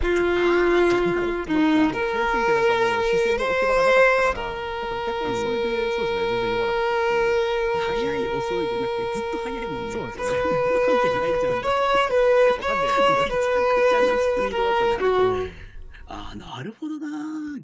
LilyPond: \new Staff \with { instrumentName = "violin" } { \time 4/4 \tempo 4 = 124 f'2. dis'4 | ais'2. c''4~ | c''4 ais'2.~ | ais'1~ |
ais'1~ | ais'4 b'2. | cis''4 b'4 cis''4. b'8~ | b'2 ais'4 fis'4 | }